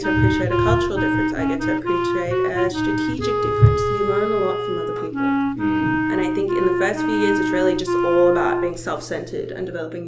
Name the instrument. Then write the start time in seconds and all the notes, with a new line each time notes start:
clarinet
0.00 D#4
0.47 F4
0.92 D#4
1.34 C#4
1.57 D#4
1.83 F4
2.27 F#4
2.52 F4
2.70 D#4
3.18 G#4
5.11 C#4
5.55 D#4
6.45 F4
6.92 D#4
7.83 F4